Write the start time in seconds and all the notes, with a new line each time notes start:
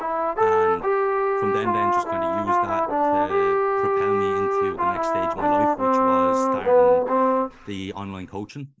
0.00 E4
0.36 A4
0.83 G4
1.64 F4
2.05 E4
2.46 F4
2.67 E4
2.89 D4
3.29 G4
4.78 F4
4.95 E4
5.40 D4
5.77 C4
6.64 B3
7.08 C4